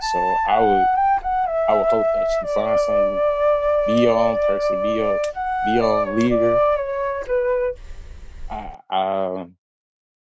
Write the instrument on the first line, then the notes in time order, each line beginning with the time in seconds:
flute
0.00 A5
0.48 F#5
0.95 G5
1.22 F#5
1.46 E5
2.43 D5
5.32 F#5
5.80 D5
6.04 C#5
6.29 D5
6.76 C#5
7.26 B4